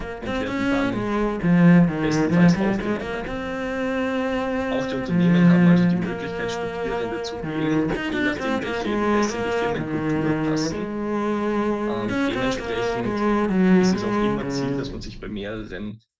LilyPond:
\new Staff \with { instrumentName = "cello" } { \time 4/4 \tempo 4 = 129 ais8 c'8 cis'4 gis4 f4 | dis4 f8 g8 gis8 ais8 c'4~ | c'2. f4~ | f4 ais2. |
dis4 dis'8 d'8 c'8 ais8 gis4 | ais4 dis2 gis4~ | gis2 cis'8 c'8 ais4 | gis4 fis4 gis4 cis4 | }